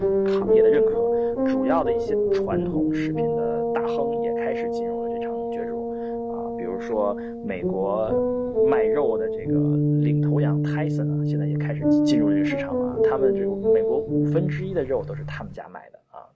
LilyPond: \new Staff \with { instrumentName = "tuba" } { \time 4/4 \tempo 4 = 132 g4 a4 ais4 c'4 | ais8 gis8 g8 f8 dis4 ais4~ | ais1~ | ais1~ |
ais8. fis4 b4 a4~ a16~ | a8. d2.~ d16~ | d2 d'4. cis'8 | b8 a8 g4 a4 d4 | }